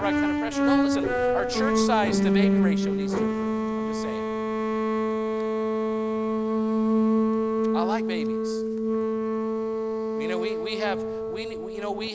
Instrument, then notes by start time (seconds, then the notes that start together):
double bass
0.00 D4
0.51 C#4
1.06 B3
1.54 A3
2.08 G3
3.16 A3